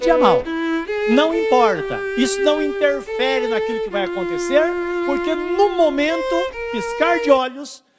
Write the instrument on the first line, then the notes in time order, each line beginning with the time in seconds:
violin
0.00 B3
0.45 E4
0.86 G#4
1.31 A4
1.75 G4
3.06 A4
3.90 F4
6.07 C5
6.52 A#4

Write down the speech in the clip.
dia mal. Não importa, isso não interfere naquilo que vai acontecer, porque no momento, piscar de olhos,